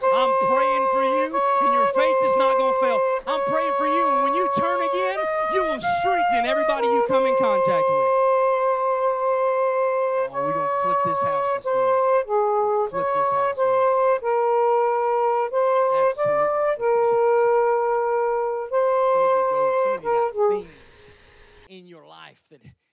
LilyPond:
\new Staff \with { instrumentName = "saxophone" } { \time 4/4 \tempo 4 = 93 c''2 cis''4 c''4~ | c''4 cis''2. | dis''4 f''4 dis''8 ais'8 c''4~ | c''1 |
cis''2 c''4 gis'4 | cis''4 c''4 ais'2 | c''4 d''4 ais'2~ | ais'4 c''2 ais'8 gis'8 | }